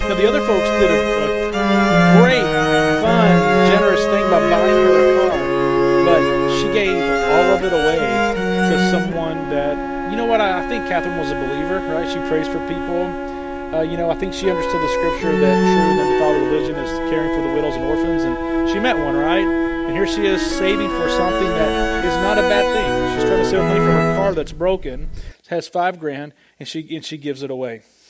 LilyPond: <<
  \new Staff \with { instrumentName = "violin" } { \time 4/4 \tempo 4 = 79 dis''2 f''4 fis''4 | f''4 dis''2 cis''4~ | cis''4 f''4 fis''8 f''8 fis''4 | gis''1~ |
gis''1 | a''2 gis''2~ | gis''1 | fis''2. e''4 | }
  \new Staff \with { instrumentName = "violin" } { \time 4/4 c''2 d''4 dis''4 | cis''2 c''4 gis'4~ | gis'4 cis''2.~ | cis''1~ |
cis''2. b'4 | a'4 b'2.~ | b'2. cis''4~ | cis''4 b'4. a'8 gis'4 | }
  \new Staff \with { instrumentName = "viola" } { \time 4/4 gis'2. ais'4 | gis'4. fis'16 f'16 fis'4 f'4~ | f'4 gis'4 ais'2 | f'1~ |
f'1 | fis'2 e'2~ | e'1~ | e'2 dis'4 b4 | }
  \new Staff \with { instrumentName = "cello" } { \time 4/4 gis2 g8 f8 dis4 | f8 fis8 gis2 cis4~ | cis4 cis'8 c'8 ais8 gis8 fis4 | cis'1~ |
cis'1 | fis4 dis'4 e'2~ | e'2~ e'8 dis'8 cis'8 b8 | a4 b4 b,4 e4 | }
>>